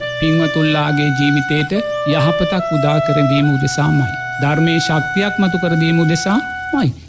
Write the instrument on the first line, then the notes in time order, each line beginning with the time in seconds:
clarinet
0.00 D5
0.84 F#5
1.73 D5
2.57 E5
3.42 F#5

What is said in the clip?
පින්වතුල්ලාගේ ජීවිතයට යහපතක් උදා කරදීම උදෙසාමයි. ධර්මය ශක්තියක් මතු කරදීම උදෙසා මයි.